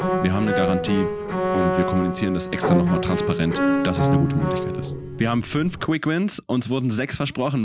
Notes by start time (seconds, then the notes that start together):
0.00 F#3
0.44 B3
0.86 G#3
1.31 F#3
2.68 F3
2.87 F#3
3.08 G#3
3.54 C#4
3.96 C#3
4.40 F#3